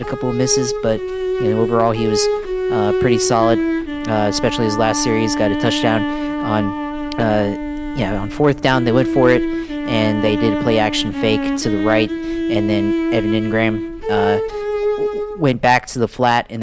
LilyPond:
\new Staff \with { instrumentName = "viola" } { \time 4/4 \tempo 4 = 124 gis'2 fis'2 | gis'4 fis'2 e'4 | d'1~ | d'1~ |
d'2 e'2 | d'2. cis'4 | dis'4 e'2.~ | e'4 a'4 gis'2 | }